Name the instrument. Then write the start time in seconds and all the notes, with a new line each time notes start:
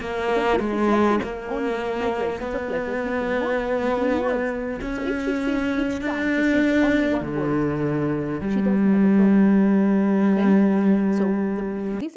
cello
0.00 A#3
0.59 G#3
1.23 A#3
2.39 B3
4.81 C#4
6.01 D4
7.21 D3
8.41 G3